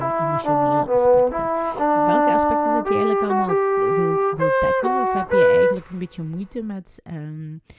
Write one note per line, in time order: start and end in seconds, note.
0.00 0.44 E4
0.44 0.86 D4
0.86 1.30 B3
1.31 1.75 E4
1.78 2.85 D4
2.85 3.28 G4
3.28 3.48 F#4
3.48 4.36 G4
4.39 4.82 C5
4.82 5.27 F#4
5.30 5.74 B4